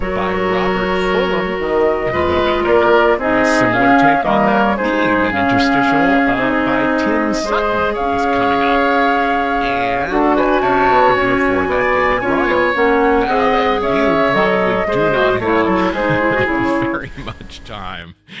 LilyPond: <<
  \new Staff \with { instrumentName = "flute" } { \time 4/4 \tempo 4 = 113 cis''2. dis''4~ | dis''4 d''4 dis''4 f''4 | dis''8 cis''8 c''4 f''2 | dis''2. f''4~ |
f''2. fis''8 gis''8 | a''4 gis''2. | fis''2 e''4 dis''4~ | dis''4 cis''4 c''4 cis''4 | }
  \new Staff \with { instrumentName = "oboe" } { \time 4/4 ais'1 | b'4 ais'4 gis'2 | ais'4 gis'2.~ | gis'2 c''4 cis''4~ |
cis''2. a'8 b'8 | cis''2 d''4 cis''4~ | cis''4 dis''4 cis''2 | c''4 cis''8 a'8 gis'2 | }
  \new Staff \with { instrumentName = "clarinet" } { \time 4/4 fis'1 | f'2 dis'4 cis'4 | ais4 dis'4 cis'2 | dis'2 gis'2~ |
gis'2. fis'4~ | fis'2. f'4 | cis'4 gis'2 a'4 | gis'8 fis'8 e'4 dis'8 e'16 fis'16 e'4 | }
  \new Staff \with { instrumentName = "bassoon" } { \time 4/4 fis2. dis4 | gis4 ais4 c'4 cis'4 | g4 gis4 cis4 cis'4 | c'2 gis4 cis'4~ |
cis'2. d'4 | cis'8 b8 cis'4 b4 cis'8 b8 | ais4 c'4 cis'4 fis4 | gis4 a8 fis8 gis4 cis4 | }
>>